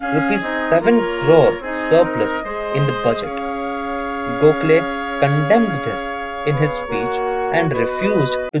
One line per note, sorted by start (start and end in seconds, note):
0.00 0.38 C#4
0.00 0.41 C#4
0.00 0.82 G#4
0.00 0.37 F5
0.40 0.79 C4
0.40 0.80 D#4
0.40 0.81 D#5
0.79 1.59 A#3
0.79 1.61 F4
0.79 1.62 A#4
0.79 1.64 C#5
1.59 2.40 C4
1.59 2.44 D#4
1.59 2.03 G#4
1.59 3.21 D#5
2.03 2.44 A#4
2.44 3.24 G#3
2.44 6.88 G#4
2.44 3.25 C5
3.21 6.48 C#4
3.21 7.71 C#5
3.21 6.86 F5
6.51 6.87 B3
6.87 7.68 A#3
6.87 8.49 F#4
6.87 7.69 F#5
7.70 8.49 B3
7.70 8.49 B4
7.70 8.49 D#5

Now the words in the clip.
rupees 7 crore surplus in the budget. Gokhale condemned this in his speech and refused to